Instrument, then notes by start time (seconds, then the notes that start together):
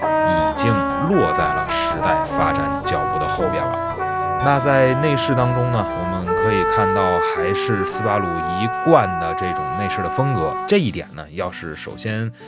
trombone
0.03 D#4
0.55 C#4
1.12 F#4
1.67 E4
1.99 D#4
2.28 C#4
2.83 F#4
3.40 E4
3.98 F#4
4.53 E4
6.26 A4
7.35 G4
7.92 F#4